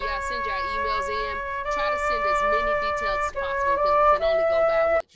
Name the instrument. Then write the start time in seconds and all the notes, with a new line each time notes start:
flute
0.00 C#5
1.64 D5
3.34 C#5
3.76 D5
4.19 E5